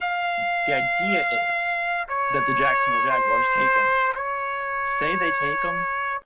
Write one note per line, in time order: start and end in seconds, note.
0.00 2.07 F5
2.08 3.09 C#5
3.09 4.13 C5
4.15 6.22 C#5